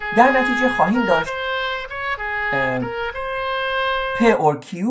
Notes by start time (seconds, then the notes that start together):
0.00 G#4
0.93 A#4
1.25 C5
1.89 C#5
2.17 G#4
2.81 A#4
3.13 C5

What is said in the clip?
در نتیجه خواهیم داشت P اور Q